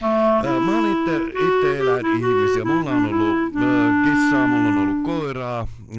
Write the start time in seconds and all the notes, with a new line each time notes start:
0.01 A3
0.43 E4
1.31 F#4
1.77 G4
1.99 E4
2.19 F#4
2.61 E4
2.86 D4
3.08 E4
3.51 D4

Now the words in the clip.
ää, mä oon itse, itse eläinihmisiä. Mulla on ollut kissaa, mulla on ollut koiraa,